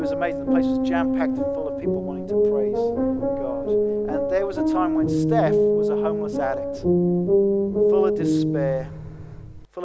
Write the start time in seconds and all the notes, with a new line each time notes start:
0.00 C#4
0.46 C4
1.36 C#4
1.84 F#3
2.28 G#3
2.73 A#3
2.96 C4
3.20 C#4
3.65 G#3
4.10 C#4
4.56 D#4
5.02 D#3
5.45 G#3
6.33 C#4
6.83 F3
7.26 G3
7.74 G#3
8.18 D#3